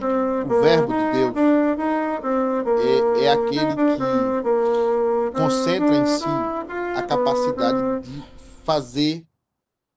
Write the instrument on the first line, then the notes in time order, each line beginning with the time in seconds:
bassoon
0.00 C4
0.48 A#3
0.87 D#4
1.34 D4
1.77 D#4
2.22 C4
2.64 A#3
3.55 D#4
3.75 D4
3.99 C4
4.43 A#3
5.33 C4
5.77 D4
6.20 E4
6.68 F4
7.08 B3
7.56 C4